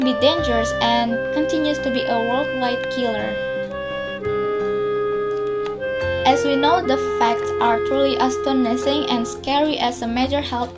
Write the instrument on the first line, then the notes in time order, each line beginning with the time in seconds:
clarinet
0.00 D5
1.08 C5
3.69 C#5
4.20 G#4
5.77 C5
6.28 A#4
6.81 G#4